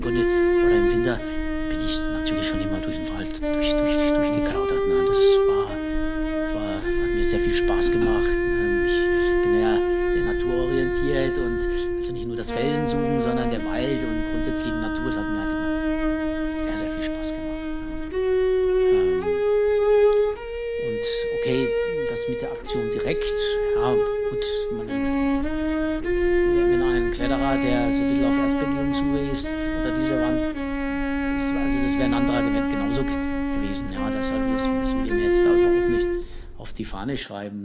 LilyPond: \new Staff \with { instrumentName = "viola" } { \time 4/4 \tempo 4 = 53 f'4 dis'2 d'4 | g'4 dis'4 f'2~ | f'2. ais4 | dis'1 |
fis'4 gis'4 ais'2 | gis'2 cis'8 dis'8 f'4 | cis'2 dis'4 cis'4~ | cis'2 c'4 f'4 | }